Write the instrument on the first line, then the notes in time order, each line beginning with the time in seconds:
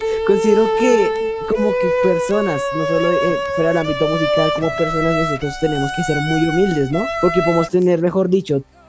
violin
0.00 A4
1.53 B4
2.30 C#5
3.84 D5
4.62 E5
5.41 F#5
6.92 E5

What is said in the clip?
considero que como que personas, no solo eh, fuera del ámbito musical, como personas nosotros tenemos que ser muy humildes, ¿no? Porque podemos tener, mejor dicho,